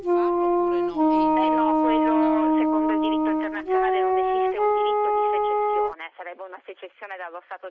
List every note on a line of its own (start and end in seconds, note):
0.00 0.91 F4
0.91 3.63 D#4
3.63 4.53 F#4
4.53 5.90 G#4